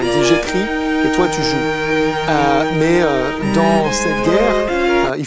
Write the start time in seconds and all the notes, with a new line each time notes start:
0.00 A#3 F4 D5 A#5
0.22 G#5
0.44 D#4 A#4 G5
1.25 D#3
2.99 D#4
3.41 G3 A#5
3.82 G#3 C5 G#5
4.23 G#4 D#5
4.43 F#4
4.68 C#4 F4 F5
4.87 A#4